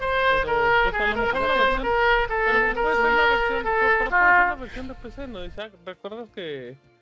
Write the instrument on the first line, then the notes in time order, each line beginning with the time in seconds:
oboe
0.00 C5
0.46 A#4
0.92 G#4
1.15 A#4
1.34 C5
1.82 A#4
2.29 A4
2.75 A#4
3.63 A4
4.10 F4